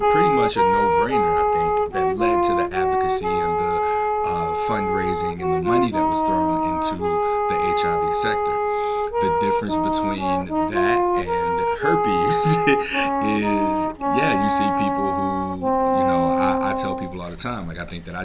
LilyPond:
\new Staff \with { instrumentName = "saxophone" } { \time 4/4 \tempo 4 = 112 gis'4 ais'4 gis'4. fis'8 | f'4 fis'4 gis'2~ | gis'2 fis'8 f'8 dis'4~ | dis'4 gis'2.~ |
gis'4 ais'4 dis'4 cis'8 dis'8 | f'4 ais'4 gis'2 | cis'4 dis'4 cis'2~ | cis'4 c'2. | }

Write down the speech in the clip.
pretty much a no brainer, I think, that led to the advocacy and the uh, fundraising and the money that was thrown into the HIV sector the difference between that and herpes is yeah you see people who you know I, I tell people all the time like i think that i